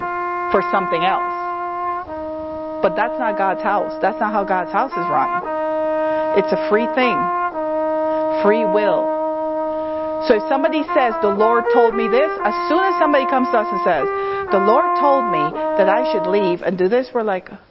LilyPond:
\new Staff \with { instrumentName = "trombone" } { \time 4/4 \tempo 4 = 116 f'1 | dis'1~ | dis'4. f'4 dis'4.~ | dis'4. f'4 dis'4.~ |
dis'1~ | dis'4 f'8 e'8 f'8 ais'8 g'4 | f'2. g'4 | f'2 dis'2 | }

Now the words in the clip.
for something else. But that's not God's house. That's not how God's house is run. It's a free thing, free will. So if somebody says, The Lord told me this, as soon as somebody comes to us and says, The Lord told me that I should leave and do this, we're like,